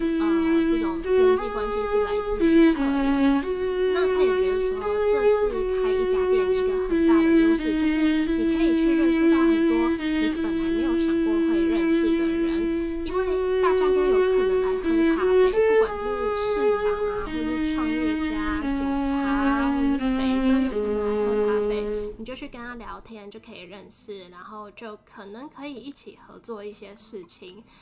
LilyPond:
\new Staff \with { instrumentName = "viola" } { \time 4/4 \tempo 4 = 87 e'4. fis'8 gis'4. e'8 | cis'4 fis'2 gis'4 | fis'2 e'4 dis'4 | e'2~ e'8 dis'8 e'4~ |
e'2. fis'4~ | fis'4. e'8 fis'8 a'8 gis'4~ | gis'4 dis'2 cis'4~ | cis'4 c'4 gis2 | }